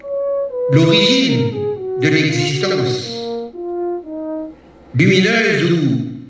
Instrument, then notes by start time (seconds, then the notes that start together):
horn
0.00 C#5
0.49 B4
1.27 A#4
1.52 G#4
1.76 F#4
2.27 F4
2.51 F#4
3.01 A#3
3.53 F4
4.03 D#4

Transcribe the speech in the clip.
l'origine de l'existence, lumineuse ou